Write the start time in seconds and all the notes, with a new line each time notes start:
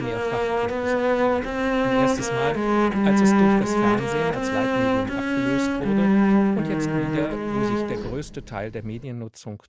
0.00 A#3
0.69 B3
1.44 C4
2.19 A#3
2.54 G#3
2.93 G3
3.62 G#3
3.98 A#3
4.33 C4
5.08 C#4
5.84 G3
6.57 D#3
7.29 G#3